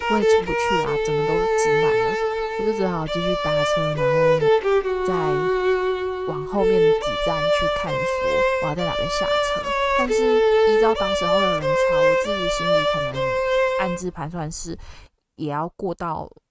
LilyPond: \new Staff \with { instrumentName = "violin" } { \time 4/4 \tempo 4 = 137 ais'8 a'8 ais'4 a'2~ | a'2. d''4~ | d''4 b'4 a'8 g'8 fis'4~ | fis'2. a'4 |
d''2 c''2 | d''2 cis''4 a'4~ | a'4 d''4. c''4. | d''2 c''2 | }